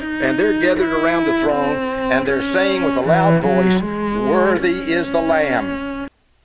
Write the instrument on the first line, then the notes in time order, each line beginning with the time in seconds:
cello
0.00 D#4
0.80 E4
1.49 C4
2.29 C#4
3.05 E3
3.43 F#3
3.80 G#3
4.58 C#4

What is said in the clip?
and they're gathered around the throne, and they're saying with a loud voice, Worthy is the Lamb